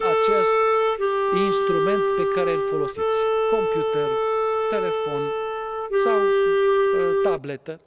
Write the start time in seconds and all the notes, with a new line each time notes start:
0.00 A4
0.97 G4
2.95 A4
5.90 G4